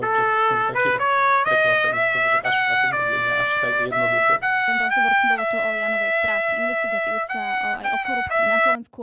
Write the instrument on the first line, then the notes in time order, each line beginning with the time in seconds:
trumpet
0.01 A4
0.74 B4
0.98 C#5
1.45 D#5
1.93 E5
2.44 F#5
2.92 D5
3.90 E5
4.41 F#5
4.90 G5
5.37 E5
7.29 F#5
7.83 G5
8.04 F#5
8.29 E5